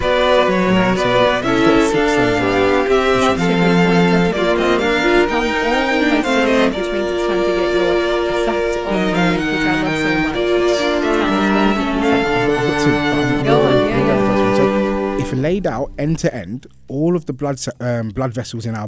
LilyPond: <<
  \new Staff \with { instrumentName = "violin" } { \time 4/4 \tempo 4 = 125 d''4 cis''4 d''4 e''4 | f''2 e''4 f''4~ | f''4 d''8 dis''8 f''4 g''4~ | g''4 f''8 dis''8 d''2~ |
d''2~ d''8 dis''8 f''8 fis''8~ | fis''8 g''4 d''4. e''4~ | e''4 f''4 fis''2 | d''4 b'2. | }
  \new Staff \with { instrumentName = "violin" } { \time 4/4 b'4. ais'8 b'4 a'4~ | a'4 g'2 a'4~ | a'4 f'4 ais'2~ | ais'4 c''4 ais'2~ |
ais'1~ | ais'2~ ais'8 f'4 ais'8~ | ais'8 a'2.~ a'8 | fis'4 g'2. | }
  \new Staff \with { instrumentName = "viola" } { \time 4/4 fis'2. e'4 | d'2 c'2~ | c'4 ais4. f'8 dis'4~ | dis'8 d'8 c'4 f'2~ |
f'2~ f'8 dis'4.~ | dis'4. f'4 d'4.~ | d'8 cis'4 d'2~ d'8 | a8 d'2.~ d'8 | }
  \new Staff \with { instrumentName = "cello" } { \time 4/4 b4 fis4 b4 cis'4 | d'4 b4 c'4 f4~ | f4 ais8 c'8 d'4 dis'4~ | dis'4 a4 ais2~ |
ais2~ ais8 fis8 f8 dis8~ | dis4. ais4. a8 g8~ | g8 a4 d2~ d8~ | d4 g2. | }
>>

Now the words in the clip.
Exactly. You know, so you've got to fix those um, issues. Such a good point. Such a good point. We've come almost to the end, which means it's time to get your fact of the week, which I love so much. Yes. Tell us what is it this I- week? I've got I've got two, but I'm, I'm Go gonna go. on, with, yeah, go with the first one. So, if laid out end to end, all of the blood um, blood vessels in our